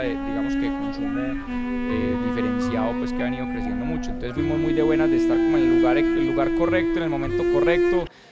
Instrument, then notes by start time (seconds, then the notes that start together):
viola
0.00 C#4
1.46 B3
4.36 E4
7.29 F4